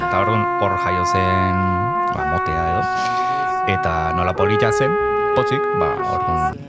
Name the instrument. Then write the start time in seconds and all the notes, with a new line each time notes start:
trombone
0.00 F4
2.17 F#4
4.37 G#4
5.98 F#4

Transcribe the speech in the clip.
Eta orduan hor jaio zen, ba, motea edo. Eta nola polita zen, potzik, ba, orduan,